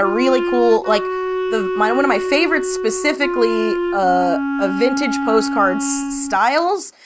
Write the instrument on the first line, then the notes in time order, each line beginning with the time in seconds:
clarinet
0.00 F4
0.80 F#4
3.19 F4
4.00 C#4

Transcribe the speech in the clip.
a really cool like the my one of my favorites specifically uh a vintage postcards styles